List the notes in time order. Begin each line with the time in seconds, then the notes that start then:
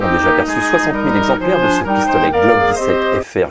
0.00 C4 D#4 G4 D#5
0.21 A#3
0.47 G#3 G#4
0.91 G3 A#4
1.39 F3 C5 G#5
1.59 D4
1.84 G3 D#4 A#4 G5
2.06 G#3 C5
2.30 A#3 A#4 D5 F5
2.55 G#4
2.75 C4 G4 C5 D#5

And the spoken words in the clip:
ont déjà perçu 60 000 exemplaires de ce pistolet Glock 17 FR